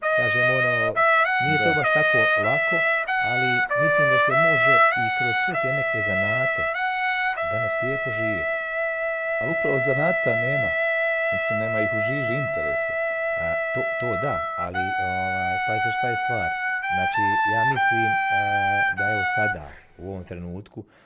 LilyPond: \new Staff \with { instrumentName = "trumpet" } { \time 4/4 \tempo 4 = 98 dis''4. e''8 fis''4 dis''4 | e''4 fis''4 d''4 e''4 | fis''4 e''2 fis''4 | e''1~ |
e''1~ | e''1 | fis''2.~ fis''8 g''8 | a''4 g''2 fis''4 | }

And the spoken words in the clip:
Kažem ono, nije to baš tako lako, ali mislim da se može i kroz sve te nekve zanate danas lijepo živjeti. Ali upravo zanata nema. Mislim, nema ih u žiži interesa. A, to, to da, ali ovaj, pa se šta je stvar. Znači, ja mislim da evo sada, u ovom trenutku,